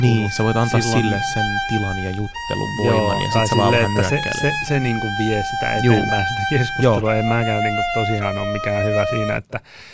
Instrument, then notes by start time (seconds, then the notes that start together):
violin
0.00 G5
2.33 A#5
4.09 G#5
4.66 G5
7.05 F5
8.20 D#5